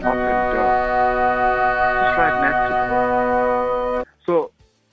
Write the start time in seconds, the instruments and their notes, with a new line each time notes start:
0.00 bassoon B2, clarinet B3, oboe F#4, flute D#5
2.87 bassoon B3